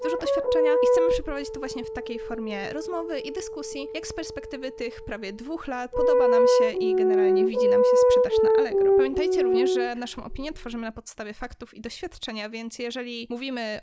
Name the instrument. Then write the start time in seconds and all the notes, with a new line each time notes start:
horn
0.00 B4
0.23 C#5
0.44 B4
1.22 A4
5.93 B4
6.73 F#4
7.53 B4
8.29 A4
8.70 G4
9.12 F#4